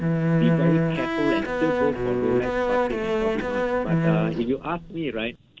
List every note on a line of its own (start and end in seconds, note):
0.00 0.95 E3
0.95 1.43 E4
1.45 1.93 B3
1.94 2.42 B2
2.42 2.90 B3
2.90 3.39 A3
3.40 3.86 B3
3.86 4.35 E3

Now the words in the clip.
be very careful and still go for Rolex, Patek, and Audemars. But uh, if you ask me, right,